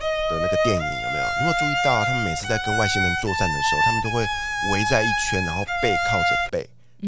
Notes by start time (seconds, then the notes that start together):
0.00 D#5
0.79 F5
2.43 F#5
3.27 A5
4.04 G#5
5.67 F5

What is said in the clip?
的那个电影？有没有？你有没有注意到，他们每次在跟外星人作战的时候，他们都会围在一圈，然后背靠着背。